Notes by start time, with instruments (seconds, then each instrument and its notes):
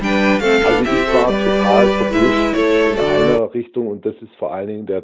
0.00 cello G3, viola D4, violin B4 G5
0.39 cello A3, viola C4, violin A4 F5
0.63 cello B3, viola D4
0.84 cello C4, viola E4, violin G4 E5
1.06 viola F#4, violin A4
1.25 cello G3, viola G4, violin B4 D5
2.09 cello G#3, viola E4, violin E5
2.53 cello A3, violin A4 C#5
2.94 viola F#4, violin D5
3.00 cello D3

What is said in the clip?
Also ich war total verblüfft in einer Richtung und das ist vor allen Dingen der